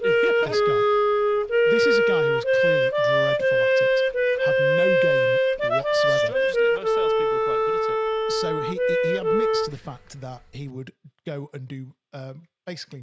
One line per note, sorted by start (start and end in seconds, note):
0.00 0.48 A#4
0.49 1.46 G#4
1.48 2.44 A#4
2.44 2.91 C5
2.91 3.39 D5
3.39 4.12 C5
4.13 4.37 B4
4.37 5.58 C5
5.59 5.69 D5
5.69 5.81 E5
5.82 6.31 D5
6.32 6.53 C5
6.53 6.77 A#4
6.82 8.75 A4
8.75 9.21 B4
9.21 9.69 A4